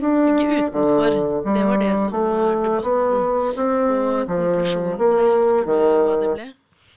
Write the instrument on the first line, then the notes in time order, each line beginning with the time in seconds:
bassoon
0.00 D4
0.72 D3
1.44 G3
2.11 A3
2.82 B3
3.56 C4
4.27 F3
4.98 A#3
5.65 D#3